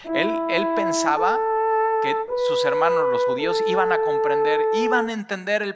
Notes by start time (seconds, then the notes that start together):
0.04 E4
1.13 A4
2.28 B4
3.39 A4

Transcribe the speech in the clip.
Él, él pensaba que sus hermanos, los judíos, iban a comprender, iban a entender el